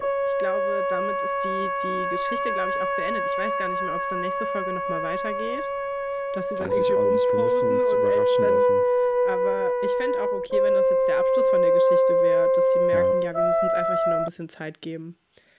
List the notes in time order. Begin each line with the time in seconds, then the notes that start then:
0.00 C#5
6.68 B4
10.50 C5
13.34 E5